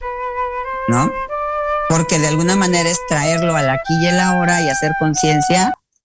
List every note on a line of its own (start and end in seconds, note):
0.01 0.64 B4
0.64 1.28 C5
1.28 1.91 D5
1.91 3.19 B4
3.20 3.84 E5
3.84 5.12 G5
5.12 5.74 F#5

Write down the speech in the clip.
¿no? Porque de alguna manera es traerlo al aquí y el ahora y hacer conciencia